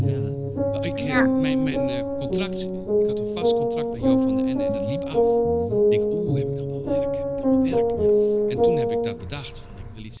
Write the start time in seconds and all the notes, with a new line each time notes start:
0.00 C#3
0.56 C#4
1.14 C4
1.73 C#4
2.30 F#3
2.87 G#3
3.41 A#3
4.02 C4
4.55 C#4
5.14 A#3
5.70 G#3
6.27 C#3
6.86 C#4
7.42 C4
7.72 A#3
7.97 G#3
8.57 A#3